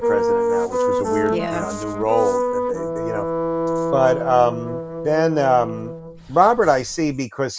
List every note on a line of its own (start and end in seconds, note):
0.00 0.68 A#3
0.69 1.03 B3
1.03 1.36 A3
1.36 2.05 G#3
2.06 2.72 B3
2.72 6.13 E3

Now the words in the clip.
president now, which was a weird, Yeah. you know, new role that they, they- you know. But um, then um, Robert, I see because